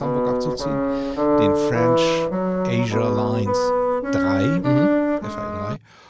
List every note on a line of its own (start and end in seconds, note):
0.00 0.56 B2
0.58 1.15 C#3
1.15 1.72 D3
1.72 2.29 E3
2.29 2.87 F#3
2.88 3.44 B2
3.44 4.01 B3
4.01 4.59 C#4
4.63 5.21 D4
5.21 5.76 G#3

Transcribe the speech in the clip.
Hamburg abzuziehen, den French Asia Lines 3, mhm. FAL 3.